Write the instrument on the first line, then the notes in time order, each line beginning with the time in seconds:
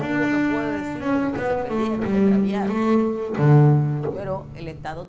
double bass
0.00 D4
1.00 C#4
1.36 B3
1.69 A3
2.04 G3
2.68 A3
3.37 D3